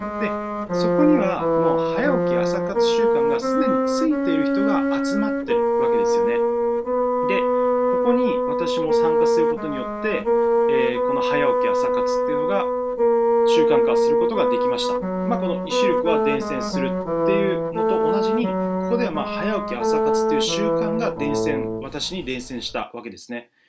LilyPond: \new Staff \with { instrumentName = "bassoon" } { \time 4/4 \tempo 4 = 88 gis4 f4 e4 f4 | ais4 c'4 cis'2 | ais2 b2~ | b4 ais4 gis4 ais4 |
b2. ais4~ | ais4 b4 fis4 b8 a8 | gis8 fis8 e4 a4 fis4 | gis4 a4 e4 a,4 | }